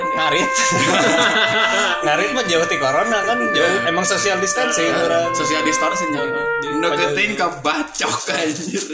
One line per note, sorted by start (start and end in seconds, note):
0.00 0.92 C5
0.92 1.87 E5
1.89 5.23 D5
5.23 6.17 C5
6.17 6.65 A#4
6.65 7.13 A4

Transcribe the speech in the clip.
Ngarit. Ngarit mah jauh ti corona kan. Jauh emang social distancing orang. Social distancing juga. Jadi Mendeketin ke bacok anjir.